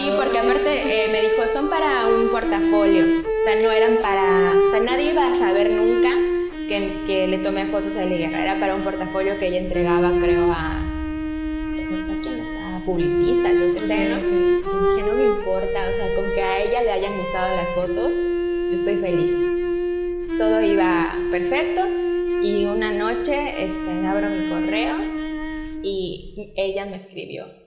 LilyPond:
\new Staff \with { instrumentName = "viola" } { \time 4/4 \tempo 4 = 74 g'4 a'4 g'4 e'4 | a'4 g'4 f'2 | dis'1 | f'4 dis'2. |
f'4 dis'8 f'8 g'8 gis'8 ais'4~ | ais'4 c''4 f'2~ | f'4 e'4 f'2~ | f'4 dis'2. | }